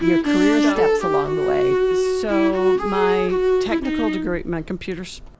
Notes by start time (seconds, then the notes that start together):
0.00 E4
0.24 D4
0.75 A4
1.00 G4
1.25 F#4
2.29 E4
2.54 F#4
2.78 G#4
3.29 F#4
3.70 E4
3.83 D#4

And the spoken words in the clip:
your career so, steps along the way? So, my technical degree, my computer